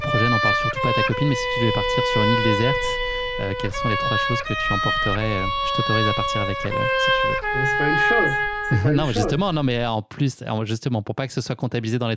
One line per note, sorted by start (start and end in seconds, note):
0.00 0.74 D5
0.75 1.10 C5
1.10 3.69 B4
3.73 4.44 C#5
4.44 5.18 D#5
5.19 6.67 C#5
6.70 7.42 C5
7.42 8.90 G#4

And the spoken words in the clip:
projet, n'en parle surtout pas à ta copine, mais si tu devais partir sur une île déserte, euh, quelles sont les trois choses que tu emporterais euh, Je t'autorise à partir avec elle, si tu veux. C'est pas une chose. non, justement, non, mais en plus, justement, pour pas que ce soit comptabilisé dans les